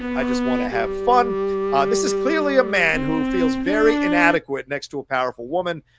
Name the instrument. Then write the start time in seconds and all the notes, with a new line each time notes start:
viola
0.00 B3
0.71 G3
2.92 C4
3.66 D4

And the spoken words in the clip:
I just want to have fun." Uh, this is clearly a man who feels very inadequate next to a powerful woman